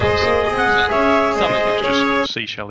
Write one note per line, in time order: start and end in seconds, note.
0.00 0.20 G#3
0.00 2.26 G#4
0.00 0.45 C5
0.00 0.54 D#5
0.22 0.45 A#3
0.45 0.66 C4
0.45 0.90 D#5
0.56 0.90 F#5
0.66 0.89 G#3
0.90 1.35 C#4
0.90 1.36 C#5
0.90 1.35 E5
1.35 1.81 G#3
1.35 1.81 C5
1.35 1.81 D#5
1.83 2.26 C#4
1.83 2.26 C#5